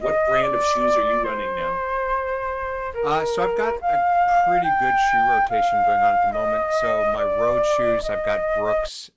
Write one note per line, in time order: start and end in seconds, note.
0.00 0.42 D#5
0.42 1.24 D5
1.24 2.93 C5
2.93 3.78 A#4
3.81 4.63 F5
4.63 5.47 G5
5.49 6.32 F5
6.32 7.16 D#5
7.17 8.01 D5
8.02 8.87 D#5